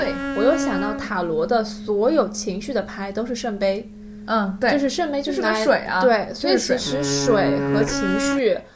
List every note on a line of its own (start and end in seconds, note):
0.00 1.02 C#4
1.02 6.86 G#3
6.86 7.88 C#3
7.90 8.39 C#4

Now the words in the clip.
对，我又想到塔罗的所有情绪的牌都是圣杯，嗯，对，就是圣杯就是个水啊对，所以其实水和情绪